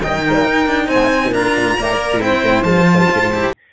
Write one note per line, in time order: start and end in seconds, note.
0.00 0.44 D#3
0.00 1.34 D#4
0.00 0.23 D#5
0.00 0.89 G5
0.23 0.85 A#4
0.44 0.66 D#4
0.66 0.88 D4
0.85 1.31 C4
0.85 1.30 C5
0.85 1.33 G#5
1.31 1.75 D4
1.31 1.77 F4
1.31 1.77 A#4
1.31 2.21 A#5
1.77 2.20 A#3
1.77 2.20 A#4
1.77 2.22 D5
2.20 2.63 C4
2.20 2.64 E4
2.20 3.53 C5
2.20 2.63 G5
2.63 3.07 F3
2.63 3.31 F4
2.63 3.51 A5
3.11 3.33 F4
3.32 3.53 E4
3.32 3.53 G4